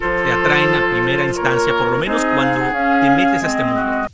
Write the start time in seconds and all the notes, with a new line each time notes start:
0.00 F3 F4 A4 C5
1.34 A#3 A#4 C#5
2.04 C4 D#4 G#4 D#5
2.40 F5
2.58 F#5
2.71 C#4 F5
3.39 G#3 C4 D#5
3.75 F#4